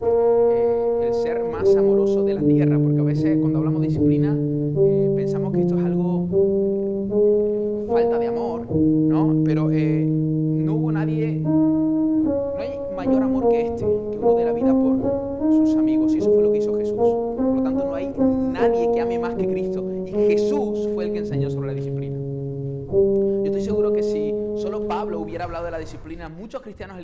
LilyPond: \new Staff \with { instrumentName = "tuba" } { \time 4/4 \tempo 4 = 76 ais2 g4 d4 | dis4 d4 g4 f4 | g4 gis4 ais4 dis4~ | dis2~ dis8 dis'4 cis'8~ |
cis'8 c'8 ais8 gis8 ais8 c'8 cis'8 dis'8~ | dis'8 gis4 ais8 c'8 cis'8 c'8 ais8~ | ais8 fis4 gis4. cis4~ | cis4 g4 gis2 | }